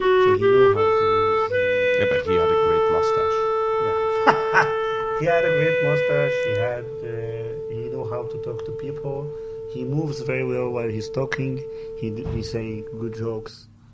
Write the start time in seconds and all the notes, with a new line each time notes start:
0.00 F#4
0.39 G4
0.74 A4
1.50 B4
2.25 A4
5.24 B4
6.73 A4